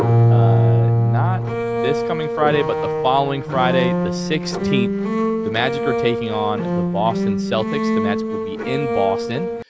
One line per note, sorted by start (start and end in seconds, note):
0.00 1.47 A#2
1.47 2.49 A#3
2.50 3.51 D#3
3.52 4.54 F3
4.57 5.04 G3
5.04 5.55 A3
5.57 6.58 A#3
6.58 7.09 F3
7.09 7.59 G3
7.59 8.60 A3
8.62 9.62 A#3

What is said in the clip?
uh, not this coming Friday, but the following Friday, the 16th, the Magic are taking on the Boston Celtics. The Magic will be in Boston.